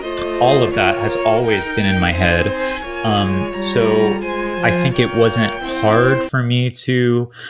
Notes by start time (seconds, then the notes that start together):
0.00 A3 F4 C5 D#5
0.70 A#3 A#4 C#5
1.42 D#4 G5
2.10 C4 C5 G#5
2.81 A#3 F4 C#5
3.18 G#3
3.52 G3 A#5
4.21 G#3 C5 G#5
4.57 F3
4.91 A#3 C#5 G5
5.60 C4 E4 C5